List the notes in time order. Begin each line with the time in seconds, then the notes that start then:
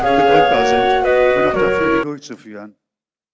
0.00 C#4 G#4 C#5 F5
0.26 B3
0.50 A#3 F#4 F#5
1.02 B3 B4 D#5
1.53 F#3 A#4 C#5
1.79 E4